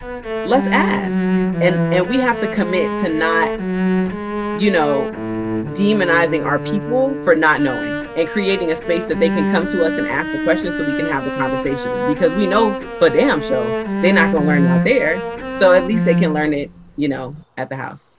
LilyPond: \new Staff \with { instrumentName = "cello" } { \time 4/4 \tempo 4 = 117 b8 a8 g4 fis4 e4 | b8 a8 gis4 a4 fis4 | gis4 a4 a,4 d4~ | d2~ d8. d'4 ais16~ |
ais4~ ais16 a8 g4 d'4 dis'16~ | dis'8. d'4 c'4 b4 c'16~ | c'4 ais4 a4 g4 | f4 ais4 c'4 f4 | }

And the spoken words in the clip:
Let's ask and and we have to commit to not you know demonizing our people for not knowing and creating a space that they can come to us and ask the questions so we can have the conversation because we know for damn show they're not going to learn out there. So at least they can learn it you know at the house.